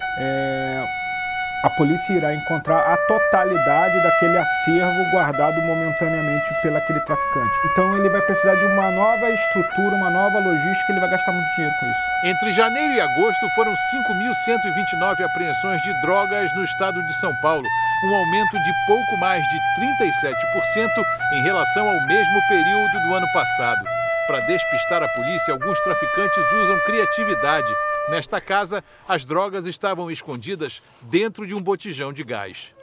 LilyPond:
\new Staff \with { instrumentName = "trumpet" } { \time 4/4 \tempo 4 = 68 fis''2. d''4 | e''4 fis''4 e''2 | cis''4 d''4 e''4 fis''4~ | fis''1~ |
fis''1 | a''4 g''2 e''4 | fis''4 g''4 fis''4 e''4~ | e''4 d''2. | }